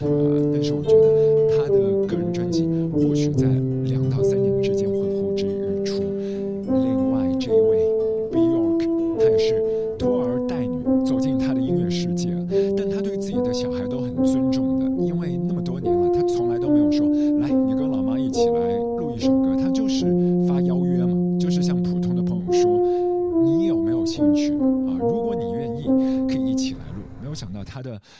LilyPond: \new Staff \with { instrumentName = "tuba" } { \time 4/4 \tempo 4 = 72 d4 a4 g8 f8 e8 d8 | c4 g2. | c'4 a4 e'4 a4 | b4 c'4 f4 g4 |
b4 c'4 f4 f'4 | d'4 c'4 ais4 c'4 | f2. f'4 | e'4 d'8 c'8 ais4 c'4 | }